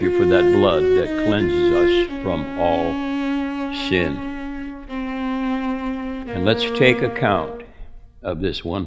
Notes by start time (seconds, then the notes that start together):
0.00 F4
0.70 F#4
1.03 D#4
1.38 F4
2.08 C#4
4.88 C4
6.26 A#3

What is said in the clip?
you for that blood that cleanses us from all sin. And let's take account of this one